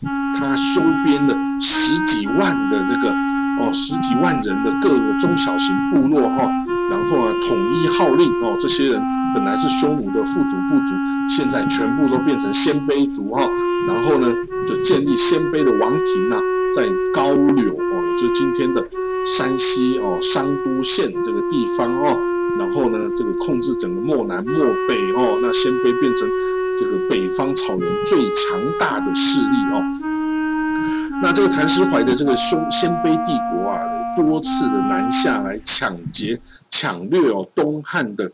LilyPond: \new Staff \with { instrumentName = "clarinet" } { \time 4/4 \tempo 4 = 54 cis'4. dis'8 cis'4. c'8 | cis'4. c'8 f'2 | c'4 cis'2. | f'4 fis'8 f'8 fis'2 |
f'4 fis'2 f'4~ | f'2 fis'2~ | fis'4 gis'4 cis'4 dis'4 | cis'4 ais2 c'4 | }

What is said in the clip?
他收编了十几万的这个。哦，十几万人的各个中小型部落哈，然后啊，统一号令哦，这些人本来是匈奴的副主部族，现在全部都变成鲜卑族哈，然后呢，就建立鲜卑的王庭呐，在高柳哦，也就是今天的山西哦商都县这个地方哦，然后呢，这个控制整个漠南漠北哦，那鲜卑变成这个北方草原最强大的势力哦。那这个谭石怀的这个匈鲜卑帝国啊，多次的南下来抢劫、抢掠哦东汉的